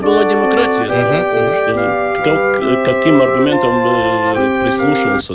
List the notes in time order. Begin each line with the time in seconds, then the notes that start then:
0.00 D4 F#4 A4 D5
0.41 C4
0.86 B3 G4 D5 G5
1.30 A3
1.73 B3 F5
2.18 G3 B4
2.61 C4 C5 E5
3.06 G4
3.48 F4 A5
4.34 C4 G4 G5
4.78 A#4 F5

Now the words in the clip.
была демократия, угу, да, потому угу. что кто к каким аргументам э, прислушался,